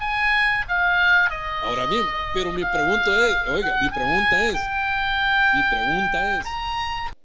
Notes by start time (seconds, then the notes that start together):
0.00 G#5
0.68 F5
1.30 D#5
2.61 F5
3.61 F#5
3.91 G#5
4.53 G5
6.45 A#5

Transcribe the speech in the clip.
Ahora bien, pero mi pregunta es, oiga, mi pregunta es, mi pregunta es,